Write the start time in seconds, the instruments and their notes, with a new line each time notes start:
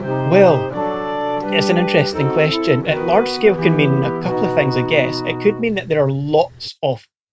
0.00 double bass C3, saxophone D#4 G4, clarinet C5
0.71 double bass F#3, saxophone D4 A4, clarinet D5
1.40 double bass G3, saxophone G4, clarinet B4
2.10 double bass C4, saxophone D#4 F#4, clarinet A4
2.47 saxophone E4
2.84 double bass D#3, saxophone B3 F#4, clarinet B4
3.54 double bass E3, saxophone E4, clarinet G4
4.23 double bass B2, saxophone D#4, clarinet F#4